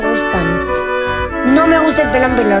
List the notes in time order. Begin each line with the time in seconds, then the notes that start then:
0.00 D4 F#4 A4 D5
0.34 C#4
0.65 B3 B4
1.28 C#4 E4 A4 E5
1.95 D4 F#5
2.26 C#4 E4